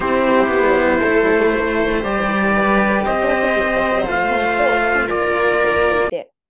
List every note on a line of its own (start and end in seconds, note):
0.00 0.47 C4
0.00 2.00 E4
0.00 1.00 G4
0.00 2.02 C5
0.47 0.98 B3
1.00 2.03 A3
1.00 1.49 A4
1.49 2.51 C5
2.00 3.05 G3
2.00 4.03 G4
2.00 3.04 D5
2.55 3.04 B4
3.04 4.06 C4
3.04 5.06 C5
3.04 4.07 D#5
4.06 5.08 A3
4.06 6.10 F4
4.06 5.09 F5
5.06 6.10 A#3
5.06 6.08 A#4
5.06 6.10 D5